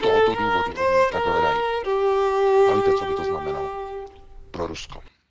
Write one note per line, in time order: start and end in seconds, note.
0.00 0.34 A4
0.34 0.71 A#4
0.75 1.11 C5
1.11 1.83 A#4
1.83 4.05 G4